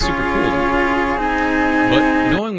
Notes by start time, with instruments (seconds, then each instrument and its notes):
0.00 cello C#4 F4, flute G#4 C#5
1.16 cello C4 D#4, flute G#5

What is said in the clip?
super cool to me. But knowing